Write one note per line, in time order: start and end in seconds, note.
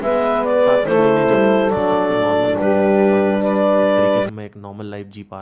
0.00 0.86 G#3
0.00 0.86 B3
0.00 0.86 B4
0.00 0.44 E5
0.44 0.85 D5
0.85 1.30 A3
0.85 1.71 E4
0.85 2.57 A4
0.85 1.70 C5
1.30 1.70 G3
1.70 2.56 F#3
1.70 4.28 D4
1.70 2.56 D5
2.57 4.29 G3
2.57 3.41 G4
2.57 3.42 B4
3.41 4.27 B4
3.41 4.28 D5